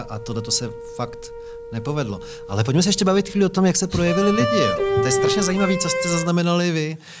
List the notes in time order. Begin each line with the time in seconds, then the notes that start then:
0.00 A#4
4.06 D5
4.78 G4
5.55 C5